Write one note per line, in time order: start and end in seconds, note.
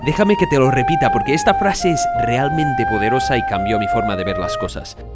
0.00 0.58 A#5
0.62 1.21 G5
1.21 1.46 G#5
1.46 1.75 G5
1.79 2.37 F5
2.37 3.51 G5
3.51 4.09 F5
4.09 4.67 D#5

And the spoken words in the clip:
Déjame que te lo repita porque esta frase es realmente poderosa y cambió mi forma de ver las cosas.